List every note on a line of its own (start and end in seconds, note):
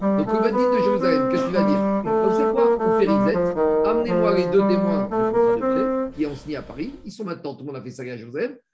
0.00 0.25 G3
0.25 0.50 A3
0.51 0.99 B3
0.99 1.50 C4
1.54 2.04 G3
2.04 2.54 A3
2.54 2.78 A#3
2.78 3.03 A3
3.05 3.31 G3
3.32 3.54 F3
3.54 4.04 D#3
4.07 4.57 F3
4.57 5.08 G3
5.10 5.32 A3
5.32 5.57 A#3
5.59 6.10 C4